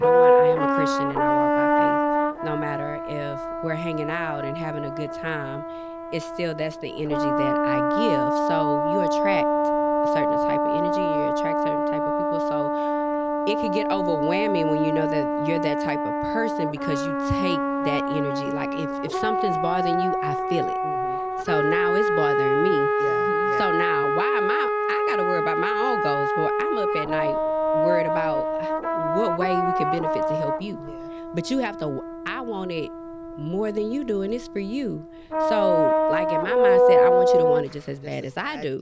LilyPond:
\new Staff \with { instrumentName = "trombone" } { \time 4/4 \tempo 4 = 51 b8 cis'8 d'4 e'2~ | e'2 d'2~ | d'1~ | d'2~ d'16 cis'4.~ cis'16~ |
cis'16 fis'2 gis'4.~ gis'16~ | gis'2. dis'4~ | dis'8 e'8 fis'8 dis'8 e'2~ | e'2 dis'4 b4 | }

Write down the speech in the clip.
doing, I am a Christian and I walk by faith. No matter if we're hanging out and having a good time, it's still that's the energy that I give. So you attract certain type of energy, you attract certain type of people. So it could get overwhelming when you know that you're that type of person because you take that energy. Like if if something's bothering you, I feel it. hmm So now it's bothering me. Yeah. Mhm. Yeah. So now why am I I gotta worry about my own goals, but I'm up at night worried about uh, what way we could benefit to help you. yeah. But you have to I want it more than you do and it's for you. So like in my mindset, I want you to want it just as bad as I do.